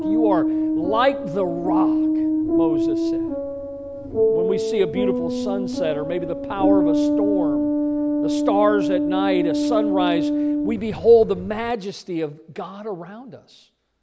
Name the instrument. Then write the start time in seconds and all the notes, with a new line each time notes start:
tuba
0.00 D#4
0.83 C#4
1.63 D#4
2.48 E4
3.27 C#4
4.14 A3
4.94 B3
5.73 C#4
6.60 D4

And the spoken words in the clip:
You are like the rock, Moses said. When we see a beautiful sunset or maybe the power of a storm, the stars at night, a sunrise, we behold the majesty of God around us.